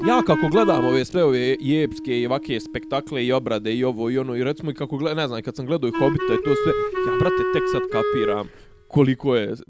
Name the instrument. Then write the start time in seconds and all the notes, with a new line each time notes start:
clarinet
0.00 E4
0.27 D#4
0.52 E4
1.00 D#4
5.91 E4
6.16 F#4
6.42 G#4
6.92 F#4
7.88 G#4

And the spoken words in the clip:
Ja kako gledam ove sve ove jepske i ovake spektakle i obrade i ovo i ono i recimo i kako gledam, ne znam, kad sam gledao i Hobita i to sve, ja brate tek sad kapiram koliko je